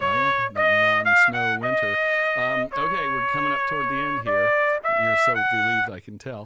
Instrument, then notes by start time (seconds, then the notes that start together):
trumpet
0.00 C#5
0.55 D#5
1.04 F5
1.33 F#5
1.62 D#5
2.71 C#5
4.25 D5
4.83 E5
5.34 F#5